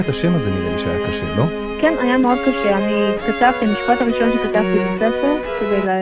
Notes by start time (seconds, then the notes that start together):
0.00 G#3 G#4 D#5
0.06 C4
1.80 G#4 C5
2.28 C#4 C#5 F5
2.71 G#3 C5 D#5
3.19 C#4 C#5 F5
3.42 B3
3.64 A#3 F#4 F#5
4.08 B3 B4 D#5
4.52 F#3 A#4 C#5
4.97 B3 B4 D#5
5.43 A#3 G#4 E5
5.65 G#3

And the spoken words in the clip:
את השם הזה נראה לי שהיה קשה, לא? כן, היה מאוד קשה. אני כתבתי, המשפט הראשון שכתבתי בספר, כדי לה,